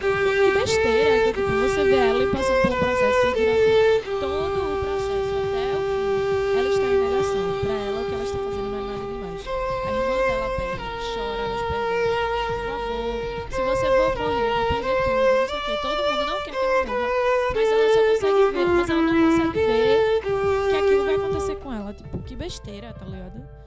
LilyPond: \new Staff \with { instrumentName = "violin" } { \time 4/4 \tempo 4 = 89 g'4 a'4 g'4. c''8 | b'4 a'4 g'2~ | g'1~ | g'2 c''2 |
ais'1 | c''4 ais'4 c''4 d''4~ | d''8 c''8 b'4 a'4 g'8 f'8 | e'4 a'4 g'2 | }